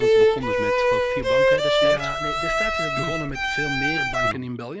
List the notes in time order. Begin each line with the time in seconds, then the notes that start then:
0.00 A4
0.42 B4
1.23 C5
1.58 D5
1.99 E5
3.34 G5
4.13 E5